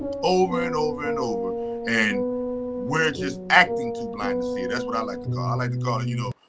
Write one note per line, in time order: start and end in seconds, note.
0.00 0.49 C#4
0.49 1.01 B3
1.02 2.08 A#3
2.08 3.13 B3
3.16 3.66 F#3
3.66 4.19 A#3
4.21 5.25 B3
5.25 6.30 B2